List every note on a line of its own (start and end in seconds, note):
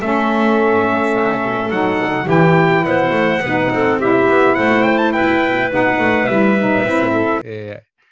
0.00 1.70 A3
0.00 1.71 C#4
0.00 2.25 A4
0.00 1.70 E5
1.70 2.27 F#3
1.70 2.25 D#4
1.70 2.27 F#5
2.25 2.84 E3
2.25 3.39 E4
2.25 2.82 G4
2.25 2.84 G5
2.84 3.11 B3
2.84 3.42 C5
2.84 3.98 F#5
3.11 3.39 A3
3.41 3.69 B3
3.41 3.99 D#4
3.41 3.71 B4
3.70 4.27 C4
3.70 4.00 A4
3.99 5.70 E4
3.99 4.55 G4
3.99 4.54 E5
4.28 4.57 B3
4.54 5.14 A3
4.54 5.13 C5
4.54 4.83 F#5
4.83 4.97 G5
4.97 5.11 A5
5.12 5.71 E4
5.12 7.11 B4
5.12 5.69 G5
5.70 5.99 B3
5.70 6.27 D#4
5.70 6.26 F#5
5.99 6.27 A3
6.26 6.84 G3
6.26 6.57 E4
6.26 7.41 E5
6.58 6.85 D#4
6.84 7.41 C4
6.84 7.42 E4
7.11 7.40 A4